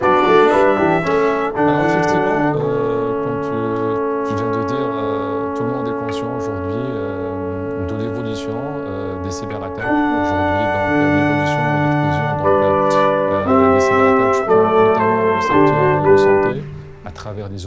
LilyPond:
<<
  \new Staff \with { instrumentName = "trumpet" } { \time 4/4 \tempo 4 = 116 d''4 e''2 fis''4~ | fis''4 e''2.~ | e''1~ | e''1~ |
e''2. fis''4~ | fis''1 | d''2 e''2 | d''4 c''2 b'4 | }
  \new Staff \with { instrumentName = "horn" } { \time 4/4 fis'4 b'8 g'8 a'2~ | a'1~ | a'1~ | a'1~ |
a'1~ | a'1 | b'2 g'2 | a'2 g'8 fis'8 g'4 | }
  \new Staff \with { instrumentName = "trombone" } { \time 4/4 d'2 cis'4 d'4~ | d'4 cis'2.~ | cis'1~ | cis'1~ |
cis'2. d'4~ | d'1~ | d'2 c'2 | a2 d'2 | }
  \new Staff \with { instrumentName = "tuba" } { \time 4/4 b8 a8 g8 e8 a4 d8 e8 | fis8 d8 a2.~ | a1~ | a1~ |
a2. d'4~ | d'4 d2. | g2 c'2 | fis2 d4 g4 | }
>>